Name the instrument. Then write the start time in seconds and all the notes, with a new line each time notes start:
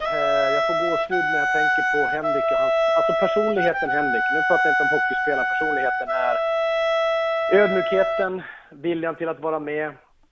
clarinet
0.00 E5
1.09 F#5
2.21 E5
3.55 F#5
3.72 G5
3.86 F#5
6.06 E5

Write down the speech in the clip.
Eh, jag får gåshud när jag tänker på Henrik och hans... Alltså personligheten Henrik. Nu pratar jag inte om hockeyspelaren. Personligheten är ödmjukheten, viljan till att vara med.